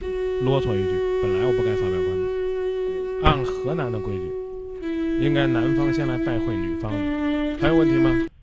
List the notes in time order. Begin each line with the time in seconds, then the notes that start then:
0.01 F#4
4.81 E4
6.90 D4
7.59 E4